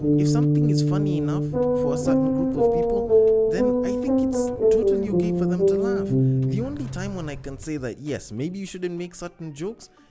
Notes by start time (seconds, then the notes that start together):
0.00 D3
1.53 B3
2.05 C4
2.57 A#3
3.08 A3
3.57 B3
4.06 C4
4.32 B3
4.60 A3
4.81 G3
5.11 F3
5.58 G3
6.09 C3